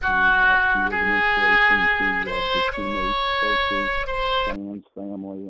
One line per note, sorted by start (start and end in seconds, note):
0.02 0.90 F#4
0.90 2.26 G#4
2.26 2.71 C5
2.72 4.07 C#5
4.07 4.52 C5